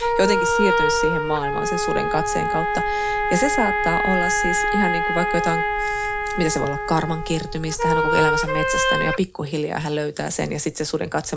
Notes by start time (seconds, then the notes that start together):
0.00 A#4
1.40 G#4
7.78 A#4
8.46 C5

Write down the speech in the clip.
jotenkin siirtynyt siihen maailmaan sen suden katseen kautta. Ja se saattaa olla siis ihan niin kuin vaikka jotain mitä se voi olla, karman kertymistä. Hän on koko elämänsä metsästänyt ja pikkuhiljaa hän löytää sen ja sitten se suden katse